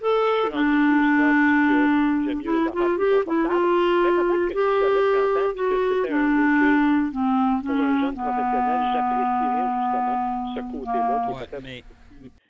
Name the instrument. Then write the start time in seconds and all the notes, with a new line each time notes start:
clarinet
0.00 A4
0.52 D4
2.43 E4
2.72 F4
2.97 G4
3.25 E4
3.47 F4
4.52 G4
5.54 F#4
6.08 D4
7.11 C4
7.61 C#4
8.13 B3
10.82 A#3